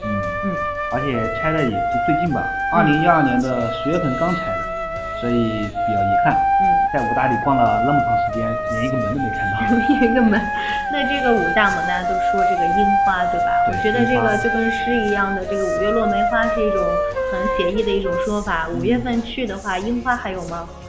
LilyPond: \new Staff \with { instrumentName = "flute" } { \time 4/4 \tempo 4 = 105 d''2 e''4 f''4 | g''2 e''2~ | e''2 f''4 g''4 | gis''4 f''4. dis''4. |
g''2 gis''4 g''4~ | g''4 f''4 g''4 f''4 | g''2. dis''4 | f''8 dis''8 d''4 c''4 ais'8 c''8 | }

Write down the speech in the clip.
嗯，嗯，而且拆的也就最近吧，二零一二年的十月份刚拆的，所以比较遗憾。嗯，在武大里逛了那么长时间，连一个门都没看到。有一个门。那这个武大嘛，大家都说这个樱花，对吧？对我觉得这个就跟诗一样的，这个五月落梅花是一种很写意的一种说法。五月份去的话，樱花还有吗？